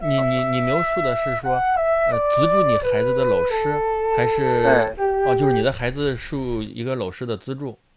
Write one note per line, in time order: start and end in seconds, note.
0.00 1.41 E5
1.43 1.76 F#5
1.76 2.11 E5
2.11 2.82 D5
2.82 3.50 B4
3.50 4.91 A4
4.97 5.67 G4